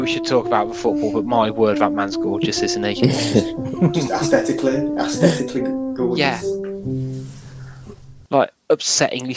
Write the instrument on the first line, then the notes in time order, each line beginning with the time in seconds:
tuba
0.00 E4
0.43 F4
0.84 D4
1.29 C#4
1.70 D4
2.11 E4
2.55 F4
2.95 C4
3.15 D4
3.37 E4
3.56 C4
3.76 F4
4.19 E4
4.73 D4
5.14 B3
5.58 C4
5.98 F3
6.41 G3
6.84 C3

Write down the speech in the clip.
we should talk about the football, but my word, that man's gorgeous, isn't he? Just aesthetically, aesthetically gorgeous. Yeah. Upsettingly